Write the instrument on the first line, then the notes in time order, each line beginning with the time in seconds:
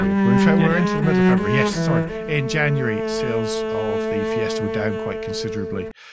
cello
0.00 G3
0.70 G#3
1.03 F#3
1.38 G#3
1.74 E3
2.07 A3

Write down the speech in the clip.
are we in? We're in. Fe- Yeah, we're yeah. into the middle of February. Yes, sorry. In January, sales of the Fiesta were down quite considerably